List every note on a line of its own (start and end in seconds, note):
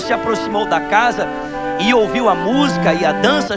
0.00 0.52 C#4
0.00 0.51 E4
0.00 1.49 A4
0.00 0.50 E5
0.51 2.00 D4
0.51 1.00 D4
0.51 1.50 F#5
1.00 1.50 C4
1.49 2.00 B3
1.49 1.99 B4
1.49 1.98 G5
1.98 2.25 C4
1.98 2.50 C4
1.98 2.50 G4
1.98 2.22 E5
2.25 2.48 D4
2.25 2.49 A5
2.48 2.97 F3
2.48 2.97 E4
2.48 2.99 C5
2.48 3.24 G5
2.97 3.46 G3
2.97 3.48 D4
2.97 3.48 B4
3.25 3.48 F5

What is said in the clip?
se aproximou da casa e ouviu a música e a dança,